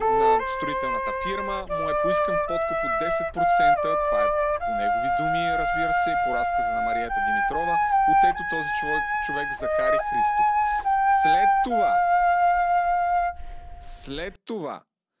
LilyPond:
\new Staff \with { instrumentName = "flute" } { \time 4/4 \tempo 4 = 144 a'4 c''2. | d''2 e''2 | f''4 d''2 f''4~ | f''1~ |
f''4 g''4 gis''4 g''4 | gis''2. dis''4 | gis''2 g''2 | f''1 | }